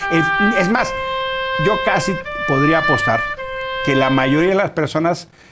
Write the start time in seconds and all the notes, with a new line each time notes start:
0.00 G4
0.75 C5
2.24 D5
3.37 C5